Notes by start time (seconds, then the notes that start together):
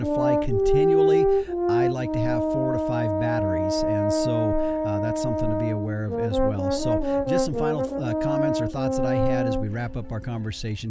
0.00 D4
0.47 G4
1.47 F4
1.95 D#4
6.08 A#3
6.29 C4
6.56 C#4
6.77 D#4
7.00 C#4
7.24 C4
7.52 A#3
7.75 C4
7.89 C#4
7.99 D#4
8.71 C4